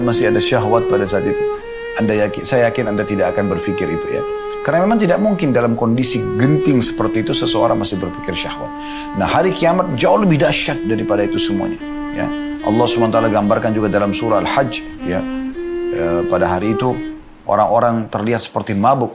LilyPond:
\new Staff \with { instrumentName = "viola" } { \time 4/4 \tempo 4 = 112 f'4 fis'4 gis'4 ais'4 | gis'1~ | gis'2.~ gis'16 fis'8.~ | fis'8. e'2 d'4~ d'16~ |
d'1 | e'2 d'4. dis'8 | f'8 d'8 dis'2. | c'4 f'2 g'8 dis'8 | }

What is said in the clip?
masih ada syahwat pada saat itu? Anda yakin saya yakin anda tidak akan berpikir itu ya karena memang tidak mungkin dalam kondisi genting seperti itu seseorang masih berpikir syahwat. Nah hari kiamat jauh lebih dahsyat daripada itu semuanya. Ya. Allah SWT gambarkan juga dalam surah Al-Hajj. Ya. E, pada hari itu orang-orang terlihat seperti mabuk.